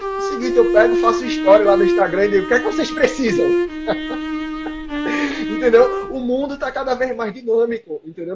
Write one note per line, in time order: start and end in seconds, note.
0.00 0.41 G4
0.41 1.22 F4
1.22 1.63 D#4
1.63 2.04 F4
2.04 3.26 D#4
3.27 3.67 F4
3.67 4.88 D#4
4.88 5.29 D4
5.32 5.73 D#4
5.74 6.15 G4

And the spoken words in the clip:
o seguinte, eu pego, faço história lá no Instagram e digo: "O que é que vocês precisam?" entendeu? O mundo está cada vez mais dinâmico, entendeu?